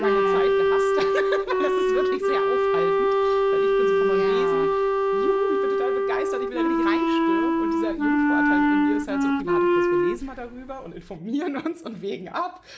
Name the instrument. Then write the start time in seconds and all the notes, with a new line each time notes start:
clarinet
0.00 G4
1.46 F#4
2.19 G4
6.53 E4
7.96 D4
9.06 C#4
9.44 F4